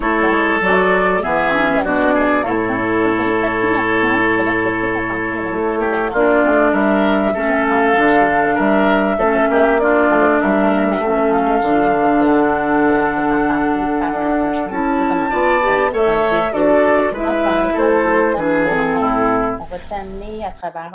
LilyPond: <<
  \new Staff \with { instrumentName = "flute" } { \time 4/4 \tempo 4 = 98 cis''4 d''4 e''4 d''4 | cis''1~ | cis''2 d''4 e''4~ | e''8 f''4. e''2 |
d''4 e''4. f''4. | fis''1 | a''2 e''4 d''4 | e''4 c''4 b'8 a'4. | }
  \new Staff \with { instrumentName = "oboe" } { \time 4/4 a'2 gis'4 fis'8 gis'8 | a'1~ | a'4. g'8 f'4 ais'4 | a'2 ais'4 a'8 g'8 |
f'4 ais'4 a'2~ | a'1~ | a'4 d''4 cis''4 a'4 | b'4 a'4 gis'4 e'4 | }
  \new Staff \with { instrumentName = "clarinet" } { \time 4/4 e'4 fis'4 b8 cis'8 d'4 | e'1~ | e'2 d'2 | cis'4 d'2 cis'4 |
d'2 cis'4 d'4~ | d'1 | e'4 f'8 g'8 a'4 fis'4 | e'2 d'8 c'4. | }
  \new Staff \with { instrumentName = "bassoon" } { \time 4/4 a8 gis8 fis4 e4 b,4 | a,1~ | a,4 a4 ais8 a8 g4 | a4 d4 g4 a8 ais8~ |
ais8 a8 g4 a4 d4~ | d2. d'4 | cis'4 b4 a4 d'4 | gis4 a4 e4 a,4 | }
>>